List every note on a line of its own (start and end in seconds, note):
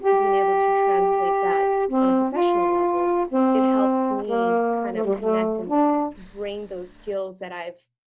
0.00 1.88 G4
1.88 2.32 C4
2.32 3.26 F4
3.28 4.23 C4
4.25 4.94 A#3
4.94 5.05 A3
5.05 5.16 G3
5.18 5.66 A3
5.66 6.14 D4